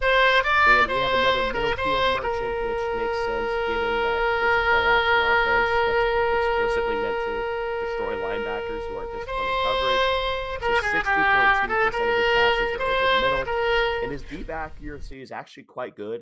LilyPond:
\new Staff \with { instrumentName = "oboe" } { \time 4/4 \tempo 4 = 136 c''4 d''4 c''4. ais'8 | c''4 ais'2.~ | ais'1~ | ais'1~ |
ais'1~ | ais'4 c''2. | ais'8 gis'8 g'4. a'8 ais'4~ | ais'4 c''4. ais'4. | }